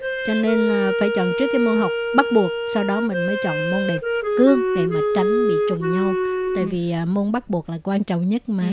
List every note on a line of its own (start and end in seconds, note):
0.00 0.44 C5
0.45 3.10 A#4
3.10 3.99 C5
4.02 4.22 A#4
4.22 4.45 G#4
4.45 4.88 F#4
4.88 5.77 G#4
5.79 6.68 F#4